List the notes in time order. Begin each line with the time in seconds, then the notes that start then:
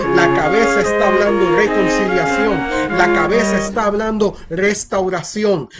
0.00 C#3 F4 G#4 C#5
0.41 C#4 G#4 C#5 F5
0.83 G#3 C5 D#5
1.05 F#4
1.24 A#3 F4 A#4 C#5
1.63 C4 D#4 G#4 D#5
2.06 C#4 F5
2.29 C4
2.47 A#3 A#4 F#5
2.69 D#4 C5
2.87 G#3 F4 C#5 F5
3.31 G3 A#4 D#5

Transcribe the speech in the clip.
La cabeza está hablando reconciliación. La cabeza está hablando restauración.